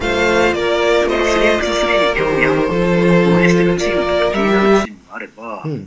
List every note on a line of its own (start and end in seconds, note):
0.00 0.53 A3
0.00 2.14 F4
0.00 0.56 C5
0.00 0.53 F5
0.53 1.05 A#3
0.53 1.08 A#4
0.53 1.07 D5
1.05 1.59 A3
1.05 1.62 C5
1.05 1.60 D#5
1.60 2.16 A#3
1.60 2.69 A#4
1.60 2.14 D5
2.14 2.68 D#3
2.14 2.68 G4
2.14 3.78 C5
2.68 3.77 F3
2.68 4.33 F4
2.68 3.77 A4
3.78 4.32 A#3
3.78 4.85 A#4
3.78 4.33 D5
4.32 4.85 G3
4.32 4.85 G4
4.32 4.85 E5